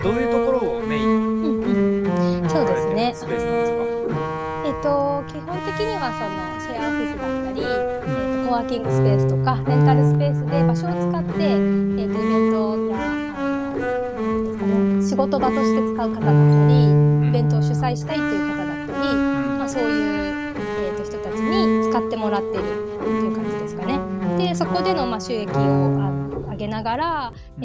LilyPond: \new Staff \with { instrumentName = "double bass" } { \time 4/4 \tempo 4 = 73 ais4 a4 g8 f8 dis4 | ais4 dis4.~ dis16 dis'4~ dis'16~ | dis'16 d'8 c'8 b8 c'4 c4 d16~ | d8. e8 f8 g4 a4 d'16~ |
d'16 cis'8 b8 a8 g4 a4 d16~ | d2 d'4 cis'4 | d'4 gis4 a4. gis8 | a8 gis8 fis8 f8 fis4 cis4 | }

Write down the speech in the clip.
どういうところをメインにうんうん。そうですね。スペースなんですか、うん。えっと、基本的にはそのシェアオフィスだったり、うん。えっと、コワーキングスペースとか、レンタルスペースで場所を使って、えっと、イベントや、あの、なんていうんですかね、仕事場として使う方だったり、うん。イベントを主催したいっていう方だったり、うん。まあそういう、えっと、人たちに使ってもらっているっていう感じですかね。で、そこでの、まあ、収益を、あの、上げながら、うん。